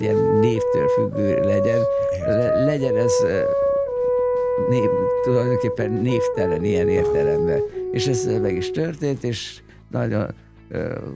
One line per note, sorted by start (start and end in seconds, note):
0.00 0.54 A4
0.54 1.09 B4
1.11 2.20 C#5
2.20 2.75 D#5
2.78 3.32 B4
3.32 3.86 C#5
3.86 5.78 B4
5.78 6.05 F#4
6.07 6.34 B4
6.34 6.59 A4
6.59 7.69 G#4
7.72 8.82 F#4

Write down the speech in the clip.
ilyen névtől függő legyen. Le, legyen ez név, tulajdonképpen névtelen ilyen értelemben. És ez meg is történt, és nagyon